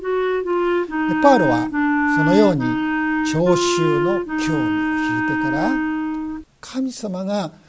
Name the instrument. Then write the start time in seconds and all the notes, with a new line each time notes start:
clarinet
0.00 F#4
0.43 F4
0.87 D#4
1.69 D4
2.56 D#4
3.42 F4
4.25 D#4